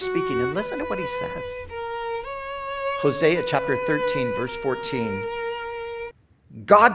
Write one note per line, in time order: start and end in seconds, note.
0.01 0.55 F#4
0.55 1.66 B4
1.69 2.24 A#4
2.24 3.34 C#5
3.34 4.44 B4
4.44 6.11 A#4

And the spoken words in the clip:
speaking, and listen to what he says. Hosea chapter 13, verse 14. God